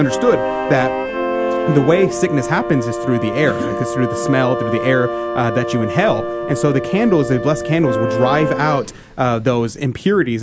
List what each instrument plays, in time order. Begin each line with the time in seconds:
0.00 cello C4, trombone D#4, saxophone G4, clarinet C5
1.06 cello A3, trombone C4, saxophone F4
2.09 cello A#3, trombone A#3, clarinet D5
7.79 cello A3, trombone C4, clarinet C5